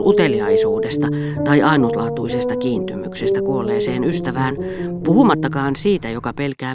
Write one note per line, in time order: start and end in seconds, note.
0.00 0.45 G#3
0.45 0.90 A3
0.90 1.36 D3
1.36 1.79 D4
1.79 2.25 A#3
2.29 2.73 B3
2.73 3.19 F#3
3.21 3.63 G3
3.63 3.85 G#3
3.85 4.08 F#3
4.12 4.33 F3
4.33 4.56 C#3
4.57 4.77 F#3
4.77 5.00 F3
5.03 5.49 D#3